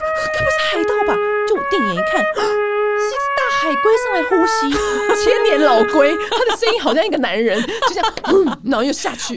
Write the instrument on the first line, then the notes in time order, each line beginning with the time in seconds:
trumpet
0.00 D#5
0.75 G#4
1.55 C#5
1.95 D#5
2.36 G#4
3.14 C#5
3.93 B4
4.30 A4
4.74 G#4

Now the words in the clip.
该不会是海盗吧？就我定眼一看。是一只大海龟上来呼吸，千年老龟，它的声音好像一个男人， 就这样，然后又下去。